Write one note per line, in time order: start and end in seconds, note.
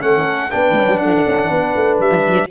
0.00 0.52 A3
0.00 0.50 C#4
0.00 0.53 A4
0.00 0.51 F#5
0.51 0.76 B3
0.51 2.46 D4
0.51 1.01 B4
0.51 0.97 G5
0.76 0.99 C#4
0.97 1.23 D4
0.97 1.48 A4
0.97 1.96 F#5
1.26 1.50 C#4
1.48 1.74 B3
1.48 2.46 B4
1.75 2.00 A3
2.00 2.46 G3
2.00 2.46 E5